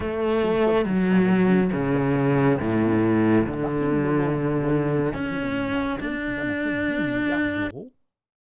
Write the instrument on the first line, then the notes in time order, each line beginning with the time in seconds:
cello
0.00 A3
0.85 F#3
1.72 C#3
2.60 A2
3.46 D3
5.13 C#4
6.00 D4